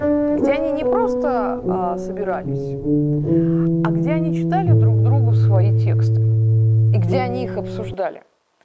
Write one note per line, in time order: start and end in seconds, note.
0.00 0.39 D4
0.42 0.81 C#4
0.81 1.62 B3
1.64 2.44 F#3
2.44 2.82 C#3
2.82 3.23 D3
3.26 4.66 E3
4.66 7.08 A2
7.08 7.89 F#3